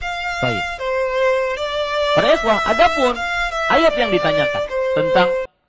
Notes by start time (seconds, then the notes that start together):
0.01 F5
0.79 C5
1.57 D5
2.34 E5
3.15 F5
3.51 E5
3.89 D5
4.69 C5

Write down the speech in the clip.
Baik. Para ikhwah, adapun ayat yang ditanyakan tentang